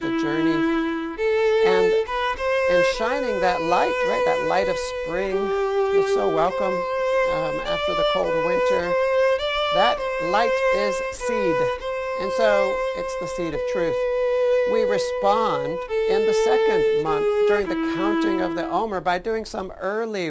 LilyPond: \new Staff \with { instrumentName = "violin" } { \time 4/4 \tempo 4 = 102 e'2 a'4. b'8 | c''4 b'2.~ | b'4 g'2 c''4~ | c''4 d''4 b'4 c''4 |
d''4 c''2 b'4 | c''2. b'4~ | b'2. a'4~ | a'4 gis'4 e'2 | }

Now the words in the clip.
the journey. And in shining that light, right, that light of spring that's so welcome um, after the cold winter, that light is seed. And so it's the seed of truth. We respond in the second month during the counting of the Omer by doing some early